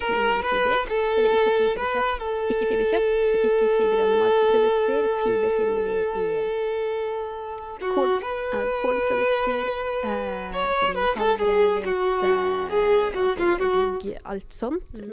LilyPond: \new Staff \with { instrumentName = "violin" } { \time 4/4 \tempo 4 = 137 ais'4 b'4 a'2 | b'4 a'2.~ | a'1~ | a'1~ |
a'4.~ a'16 fis'4 b'4~ b'16~ | b'1 | cis''4 b'8 a'8 gis'4 fis'4~ | fis'4 gis'4 fis'8 f'8 fis'4 | }